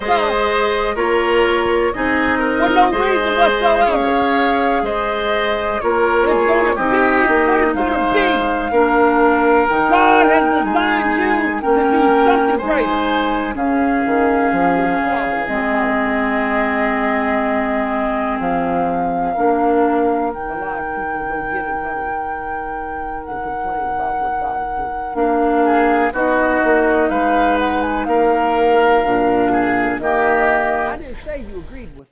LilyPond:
<<
  \new Staff \with { instrumentName = "flute" } { \time 4/4 \tempo 4 = 62 dis''4 cis''4 dis''2 | f''4 dis''4 cis''4 dis''4 | f''2 g''4 gis''4 | g''4 gis''4 f''2 |
dis''2. f''4~ | f''4 g''2. | fis''2 f''4 dis''4 | f''8 fis''16 gis''16 f''2 dis''4 | }
  \new Staff \with { instrumentName = "oboe" } { \time 4/4 c''4 ais'4 gis'8 ais'8 c''4 | cis''4 c''4 ais'8 gis'8 g'4 | c''4 ais'2 gis'4 | ais'4 c''4 gis'2~ |
gis'1 | ais'1~ | ais'2~ ais'8 gis'8 fis'4 | b'4 ais'4. gis'8 g'4 | }
  \new Staff \with { instrumentName = "clarinet" } { \time 4/4 gis'4 f'4 dis'4 gis'4~ | gis'2 f'4 dis'4~ | dis'4 d'4 dis'2 | cis'4 dis'4 cis'2 |
c'1 | d'4 dis'2.~ | dis'2 d'4 dis'4~ | dis'2 d'4 ais4 | }
  \new Staff \with { instrumentName = "bassoon" } { \time 4/4 gis4 ais4 c'4 gis4 | cis'4 gis4 ais4 c'8 ais8 | gis4 ais4 dis4 gis4 | ais4 gis4 cis8 dis8 f8 cis8 |
gis2. f4 | ais4 dis2.~ | dis2 ais4 b8 ais8 | gis4 ais4 ais,4 dis4 | }
>>